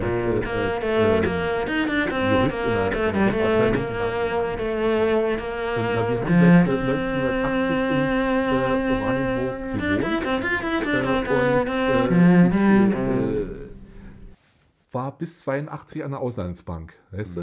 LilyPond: \new Staff \with { instrumentName = "cello" } { \time 4/4 \tempo 4 = 144 ais,4 ais4 a4 ais4 | dis'8 d'8 c'4 ais4 a8 g8 | a4 ais2 a4~ | a4 ais2 f4 |
c'1~ | c'2.~ c'8 d'8 | e'8 c'8 f'8 e'8 d'8 c'8 b4 | c'4 f4 g4 c4 | }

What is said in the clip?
Als, äh, als ähm, Jurist in der äh, Rechtsabteilung. Warum wurde ich denn da in Oranienburg getauft? Äh, na, wir haben seit 1980 äh, in äh, Oranienburg gewohnt mhm. äh, und ich war bis 82 an der Auslandsbank, weißt mhm.